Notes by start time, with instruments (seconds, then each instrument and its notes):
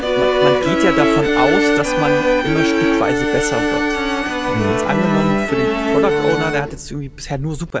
0.00 cello B3, viola F#4, violin B4 D5
0.62 cello C#4, viola E4, violin E5
0.94 violin A4
1.22 cello D4, viola D4, violin F#5
1.83 cello B3, violin B4 G5
2.42 cello C#4, viola E4, violin A4
3.03 cello D4, viola D4, violin F#5
3.95 cello C#4
4.25 cello B3, violin B4
4.57 cello A3
4.87 cello G3, violin E5
5.46 cello A3, viola C#4, violin A4
6.06 cello D3, viola A3, violin F#5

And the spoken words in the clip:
man, man geht ja davon aus, dass man immer stückweise besser wird. Und mhm. jetzt angenommen für den Product Owner, der hat jetzt irgendwie bisher nur super